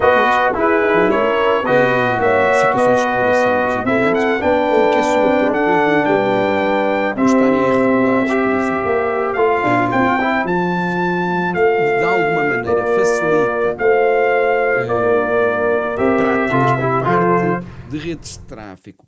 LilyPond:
<<
  \new Staff \with { instrumentName = "trumpet" } { \time 4/4 \tempo 4 = 109 dis''4 b'4 cis''4 dis''4 | e''4 dis''2 e''8 fis''8 | g''2 fis''4 g''4~ | g''4 e''2.~ |
e''4 f''4 g''4 a''4~ | a''4 f''2 d''4~ | d''4 f''2 d''4~ | d''4 e''2 c''4 | }
  \new Staff \with { instrumentName = "horn" } { \time 4/4 b'4 gis'4 ais'4 b'4 | cis''4 b'2 a'4 | b'2 a'4 b'4~ | b'4 g'2 c''4~ |
c''1~ | c''2. ais'4~ | ais'4 c''2 ais'4~ | ais'2 a'8 g'8 a'4 | }
  \new Staff \with { instrumentName = "trombone" } { \time 4/4 fis'4 e'2 fis'4~ | fis'2. e'4 | d'1~ | d'4 c'2 g'4~ |
g'4 f'4. e'8 f'4~ | f'1~ | f'1~ | f'4 g'4 f'8 e'8 f'4 | }
  \new Staff \with { instrumentName = "tuba" } { \time 4/4 b4 e'8 dis'8 cis'4 b4 | ais4 b2 c'4 | b8 a8 b8 c'8 d'4 g4~ | g4 c'2. |
ais4 a8 d'8 c'4 f4~ | f4 a2 ais4~ | ais4 a2 ais4~ | ais4 c'4 c4 f4 | }
>>